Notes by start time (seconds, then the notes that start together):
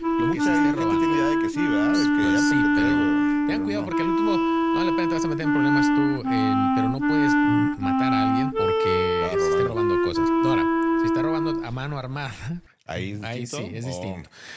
0.00 E4
0.35 D4
0.74 E4
1.52 D4
3.88 E4
5.40 D4
6.21 C4
6.97 D4
7.78 C4
8.52 A4
9.30 G4
9.73 F4
10.11 E4